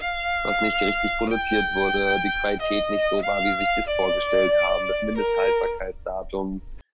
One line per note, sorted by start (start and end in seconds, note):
0.00 1.29 F5
1.30 2.59 G5
2.59 3.22 D#5
3.22 3.87 F5
3.87 5.14 D5
5.14 5.79 A#4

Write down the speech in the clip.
was nicht richtig produziert wurde, die Qualität nicht so war, wie sie sich das vorgestellt haben, das Mindesthaltbarkeitsdatum